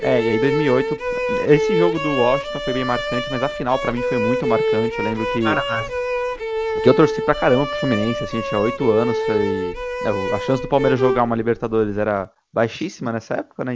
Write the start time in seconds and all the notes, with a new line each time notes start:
0.00 A4
0.98 B4
1.47 A4
1.95 C#5
2.43 D5
3.69 C#5
3.96 B4
4.42 A4
4.90 A#4
5.16 B4
5.41 C#5
5.88 B4
6.38 A4
7.32 D5
8.29 C#5
8.78 A4
9.74 B4
10.76 A4
10.97 G4